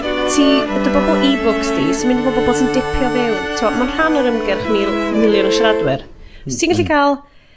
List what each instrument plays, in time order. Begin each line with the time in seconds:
0.00 cello B3, viola D4, violin F#4 D5
0.36 cello A3
0.66 cello G3, violin B4 E5
1.31 cello A3, viola C#4, violin A4
1.98 cello D3, viola D4, violin F#5
3.32 cello D4
3.63 cello C#4
3.98 cello B3, violin B4
4.31 cello A3
4.63 cello G#3, viola E4, violin E5
5.13 violin D5
5.27 cello A3, violin A4 C5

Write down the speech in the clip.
ti, dy bobl e-books di, sy'n mynd i fod bobl sy'n dipio fewn. Mae'n rhan o'r ymgyrch mil, miliwn o siaradwyr. Mm. So ti'n gallu mm. cael...